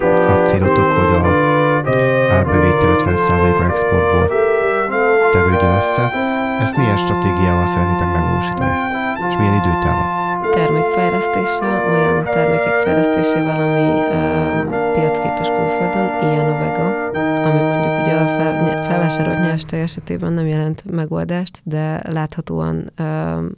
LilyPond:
<<
  \new Staff \with { instrumentName = "trumpet" } { \time 4/4 \tempo 4 = 98 g'4 c''4 d''4 dis''4 | d''4 c''4 d''4 e''4 | f''4 g''2 a''4~ | a''2 g''4 a''4~ |
a''4 f''2 d''4 | f''4 g''2. | f''1 | g''1 | }
  \new Staff \with { instrumentName = "horn" } { \time 4/4 d'4 g'8 a'8 b'4 c''4 | ais'4 a'4 ais'2 | a'4 d''4 c''2~ | c''1~ |
c''2. ais'4 | d''4 dis''4 ais'2~ | ais'1~ | ais'1 | }
  \new Staff \with { instrumentName = "trombone" } { \time 4/4 b4 c'4 f'4 g'4 | f'2. g'4 | c'8 f'4. e'4 f'4~ | f'2~ f'8 e'8 f'4~ |
f'1 | ais'2 dis'2 | d'1 | dis'1 | }
  \new Staff \with { instrumentName = "tuba" } { \time 4/4 f4 dis4 d4 c4 | d8 dis8 f4 ais4 a8 g8 | a4 ais4 c'4 f4~ | f2 c'4 f4~ |
f4 a2 ais4~ | ais4 dis'2 dis4 | ais1 | dis1 | }
>>